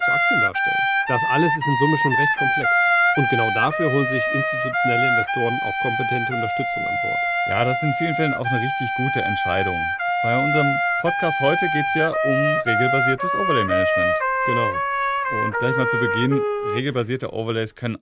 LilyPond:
\new Staff \with { instrumentName = "trumpet" } { \time 4/4 \tempo 4 = 114 f''4 g''4 a''4 ais''4 | a''8 g''8 f''4 g''4 dis''4~ | dis''4 f''4 g''2 | f''1 |
g''2. f''4~ | f''4 g''2 dis''4 | f''4 cis''4 dis''4 c''4 | cis''4 c''8 ais'4. gis'4 | }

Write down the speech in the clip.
zu Aktien darstellen. Das alles ist in Summe schon recht komplex. Und genau dafür holen sich institutionelle Investoren auch kompetente Unterstützung an Bord. Ja, das ist in vielen Fällen auch eine richtig gute Entscheidung. Bei unserem Podcast heute geht es ja um regelbasiertes Overlay-Management. Genau. Und gleich mal zu Beginn, regelbasierte Overlays können